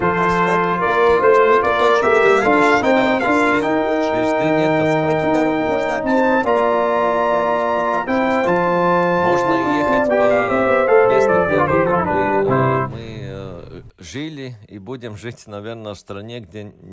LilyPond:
<<
  \new Staff \with { instrumentName = "trumpet" } { \time 4/4 \tempo 4 = 149 c''2 d''4 c''4 | d''4 e''4 f''4 g''4 | f''4 g''2.~ | g''2. a''4 |
ais''1 | g''4 a''2.~ | a''4 g''8 f''8 e''4 f''8 e''8 | d''4 c''8 a'8 b'4 c''4 | }
  \new Staff \with { instrumentName = "horn" } { \time 4/4 a'2 ais'4 c''4 | ais'2 a'4 c''4 | ais'1~ | ais'2. c''4 |
d''1 | c''1 | d''2 c''2~ | c''8 b'8 c''4 g'2 | }
  \new Staff \with { instrumentName = "trombone" } { \time 4/4 f'1~ | f'4 g'4 f'4 dis'4 | f'4 dis'2.~ | dis'1 |
f'1 | e'4 f'2.~ | f'4 g'2 a'4~ | a'8 g'16 f'16 g'8 f'16 e'16 d'4 e'4 | }
  \new Staff \with { instrumentName = "tuba" } { \time 4/4 f2 ais4 a4 | ais4 a8 g8 d'4 c'4 | d'4 dis'2 dis4~ | dis4 dis'4 cis'4 c'4 |
ais1 | c'4 f2 f'8 e'8 | d'8 c'8 b4 c'8 b8 a8 g8 | f8 d8 e8 f8 g4 c4 | }
>>